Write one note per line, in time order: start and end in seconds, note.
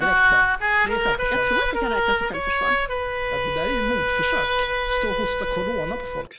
0.00 0.57 F#4
0.60 0.88 G#4
0.88 1.17 A#4
1.18 1.74 B4
1.74 2.32 A#4
2.32 2.89 C#5
2.89 6.24 B4